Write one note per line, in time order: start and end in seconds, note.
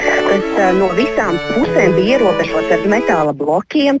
0.00 0.40 D4
0.00 0.40 F#4
0.00 0.61 A4
0.00 0.40 D5
0.40 0.79 C#4
0.40 0.80 E4
0.40 1.22 E5
0.61 0.81 B4
0.79 1.20 A3
0.79 1.62 A4
0.79 1.24 C#5
1.24 1.63 D3
1.24 1.62 D5
1.24 1.65 F#5
1.62 2.04 E3
1.62 3.26 E4
1.62 2.03 G#4
1.62 2.06 B4
2.06 2.47 G#3
2.06 2.48 B4
2.06 2.46 D5
2.46 2.84 A3
2.46 2.88 A4
2.46 2.87 C#5
2.84 3.26 E4
2.84 3.26 G#4
2.84 3.26 B4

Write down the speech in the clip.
kas eh, no visām pusēm bija ierobežots ar metāla blokiem.